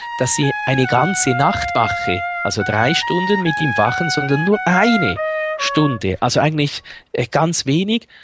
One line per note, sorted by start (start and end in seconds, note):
0.00 0.42 A#5
0.42 0.83 G#5
0.83 1.25 F#5
1.25 2.54 F5
2.58 3.01 F#5
3.01 3.43 A#5
3.44 3.86 G#5
3.86 4.28 F#5
4.28 4.49 G#5
4.52 4.72 F#5
4.72 5.15 F5
5.15 5.58 D#5
5.58 6.01 C#5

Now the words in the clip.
dass sie eine ganze Nachtwache, also drei Stunden mit ihm wachen, sondern nur eine Stunde. Also eigentlich äh, ganz wenig,